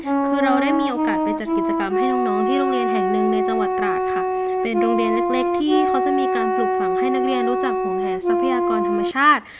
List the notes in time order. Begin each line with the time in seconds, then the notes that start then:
0.00 C#4
0.92 D#4
1.41 E4
1.87 F#4
4.68 F4
5.63 F#4
8.19 F4